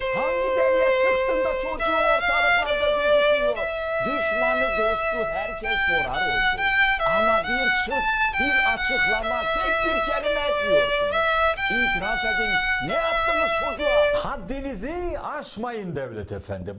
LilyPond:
\new Staff \with { instrumentName = "violin" } { \time 4/4 \tempo 4 = 135 c''1 | e''4 f''4 d''2 | e''1~ | e''8. g''4 fis''4 g''4 e''16~ |
e''8. fis''4 a''4 g''4 fis''16~ | fis''8. e''2~ e''16 d''4~ | d''4 e''4 g''4 fis''4~ | fis''4 e''2 d''4 | }